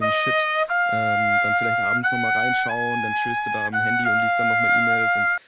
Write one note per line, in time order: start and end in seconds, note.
0.01 0.68 D#5
0.69 2.02 F5
2.02 2.68 F#5
2.68 3.70 G#5
3.72 4.04 F#5
4.04 5.38 F5